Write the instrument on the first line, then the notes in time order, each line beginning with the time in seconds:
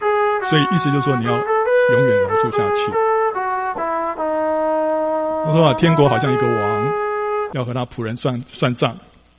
trombone
0.01 G#4
0.40 F#4
1.25 G#4
1.46 A4
1.66 B4
2.28 A4
2.52 G#4
2.91 A4
3.34 F#4
3.77 E4
4.17 D#4
5.83 E4
6.04 F#4
6.25 G#4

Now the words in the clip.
所以意思就是说你要永远饶恕下去。他说，天国好像一个王要和他仆人算算账，